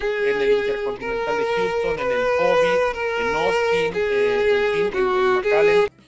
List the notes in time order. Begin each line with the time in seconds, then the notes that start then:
0.00 G#4
1.00 A#4
1.97 B4
2.93 A#4
3.93 G#4
4.93 F#4
5.43 G#4